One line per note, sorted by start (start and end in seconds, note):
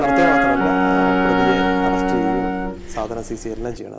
0.00 0.55 C#4
0.00 2.75 C#4
0.00 0.57 G#4
0.00 0.54 F5
0.54 2.77 F#3
0.54 2.76 A#4
0.54 2.72 F#5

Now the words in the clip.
നടത്തുക മാത്രമല്ല പ്രതിയെ അറസ്റ്റ് ചെയ്യുകയും സാധനം സി സി എല്ലാം ചെയ്യണം.